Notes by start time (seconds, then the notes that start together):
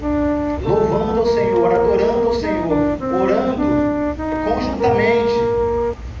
0.00 D4
0.63 A3
1.22 A#3
2.41 D#4
2.68 D4
2.99 C4
3.56 D4
4.17 D#4
4.78 A#3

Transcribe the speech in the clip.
louvando ao Senhor, adorando ao Senhor, orando conjuntamente,